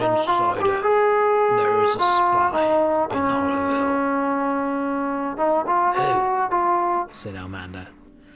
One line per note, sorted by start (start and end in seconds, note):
0.00 0.26 D#4
0.26 0.55 F4
0.60 0.83 G4
0.83 1.96 G#4
1.98 2.52 F4
2.52 3.08 D#4
3.12 5.37 C#4
5.37 5.65 D#4
5.66 5.95 F4
5.95 6.50 F#4
6.50 7.07 F4